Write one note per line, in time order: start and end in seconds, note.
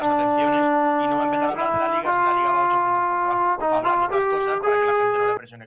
0.00 1.54 D4
1.55 2.05 E4
2.05 3.59 F4
3.60 3.83 D#4
3.83 4.09 F4
4.10 4.61 G4
4.63 5.37 G#4